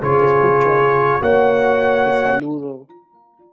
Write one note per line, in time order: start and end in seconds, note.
0.00 1.21 C#3
0.00 1.21 F4
0.00 1.20 G#4
0.00 1.22 C#5
1.21 2.40 A#3
1.21 2.40 F#4
1.21 2.40 C#5
1.21 2.40 F#5